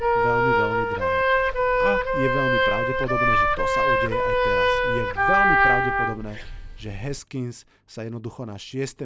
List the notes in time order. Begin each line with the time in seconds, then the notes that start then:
0.00 A#4
0.99 C5
1.54 B4
2.05 C5
3.07 D5
3.57 C5
4.10 B4
5.15 G4